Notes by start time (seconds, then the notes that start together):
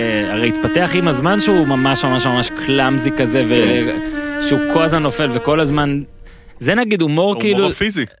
0.00 D#4
0.83 C#4
1.25 D#4
1.63 F4
2.47 D#4
4.12 D4
4.96 A#3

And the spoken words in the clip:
הרי התפתח עם הזמן שהוא ממש ממש ממש קלאמזי כזה, כן. ושהוא כל הזמן נופל וכל הזמן... זה נגיד הומור כאילו, הומור הפיזי.